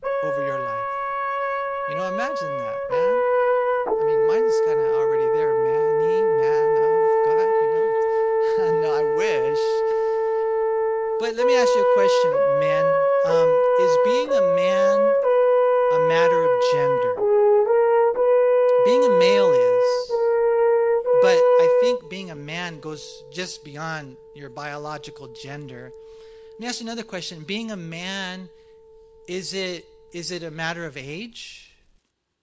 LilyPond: \new Staff \with { instrumentName = "horn" } { \time 4/4 \tempo 4 = 62 cis''2. b'4 | a'1~ | a'2.~ a'8. b'16~ | b'8. cis''4 b'4 cis''4 b'16~ |
b'4.~ b'16 gis'8 ais'8 b'4~ b'16~ | b'8. ais'4 b'4 a'4~ a'16~ | a'1~ | a'1 | }